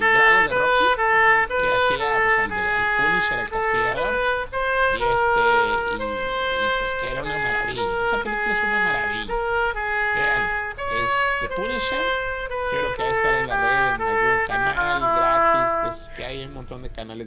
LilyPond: \new Staff \with { instrumentName = "oboe" } { \time 4/4 \tempo 4 = 120 a'4 b'4 a'4 b'4 | a'4 gis'2 a'4 | b'4 c''4 ais'2 | c''2~ c''8 gis'4 ais'8~ |
ais'8 gis'2 ais'4 gis'8~ | gis'4. cis''4. c''4~ | c''4 b'4 a'4 g'4 | a'4 g'8 f'8 e'2 | }